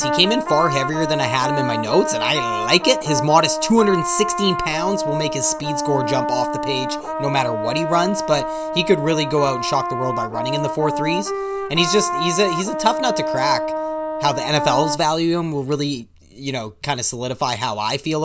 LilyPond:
\new Staff \with { instrumentName = "trombone" } { \time 4/4 \tempo 4 = 128 d'8 dis'8 f'4 dis'4 d'4 | dis'4 f'4 dis'8 d'8 dis'4 | f'2 dis'2 | d'2. dis'4~ |
dis'1 | f'2 dis'4 d'4 | g'4 f'2 dis'4~ | dis'2. d'4 | }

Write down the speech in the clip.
He came in far heavier than I had him in my notes, and I like it. His modest 216 pounds will make his speed score jump off the page no matter what he runs, but he could really go out and shock the world by running in the four threes. And he's just he's a he's a tough nut to crack. How the NFL's value him will really, you know, kind of solidify how I feel